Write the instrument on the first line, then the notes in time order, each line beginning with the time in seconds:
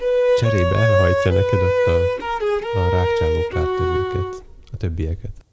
violin
0.00 B4
0.43 C#5
1.30 B4
2.20 A#4
2.40 G#4
2.62 A#4
3.52 F#4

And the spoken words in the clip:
Cserébe elhajtja neked ott a, a rákcsáló kártevőket, a többieket.